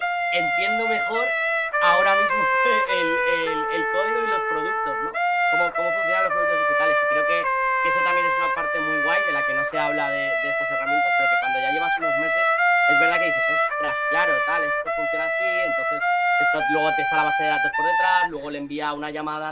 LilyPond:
\new Staff \with { instrumentName = "trumpet" } { \time 4/4 \tempo 4 = 105 f''2 e''4 d''4 | c''4 b'4 a'2~ | a'4 f''4 e''4 d''4~ | d''4 c''2 d''4~ |
d''4 e''2 f''4 | g''4 e''4 f''4 e''4 | d''2 e''2 | f''4 g''2 a''4 | }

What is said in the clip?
entiendo mejor ahora mismo el, código y los productos, ¿no? Cómo, cómo funcionan los productos digitales. Y creo que, eso también es una parte muy guay de la que no se habla de, de, estas herramientas, pero que cuando ya llevas unos meses, es verdad que dices, ostras, claro, tal, esto funciona así, entonces esto luego te está la base de datos por detrás, luego le envía una llamada